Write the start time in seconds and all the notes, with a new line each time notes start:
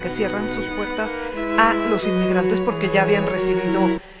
0.00 B2 D#4 B4 F#5
0.68 B3
0.99 A#3
1.32 G#3 E4 E5
1.99 F#3 F#4 D#5
2.33 C#5
2.67 E3 G#4
3.33 F#3 F#4 A#4
3.66 E4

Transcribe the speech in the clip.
que cierran sus puertas a los inmigrantes porque ya habían recibido